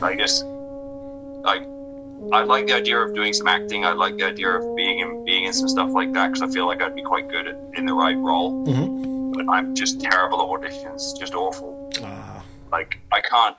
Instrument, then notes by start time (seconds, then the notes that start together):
tuba
0.00 C#4
2.19 G#3
4.42 A#3
5.54 C4
6.65 C#4
7.76 C4
9.98 C#4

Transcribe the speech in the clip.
I just like. I like the idea of doing some acting. I like the idea of being in being in some stuff like that because I feel like I'd be quite good at in the right role. Mhm. But I'm just terrible at auditions. Just awful. Ah, Like I can't.